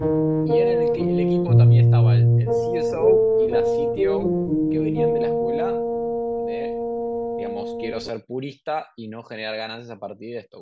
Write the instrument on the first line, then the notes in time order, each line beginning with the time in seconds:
tuba
0.00 D#3
0.48 A#3
0.98 F3
1.47 A#2
2.46 A#3
3.00 A3
3.51 A#3
3.96 G3
4.22 F3
4.47 D#3
4.95 A#3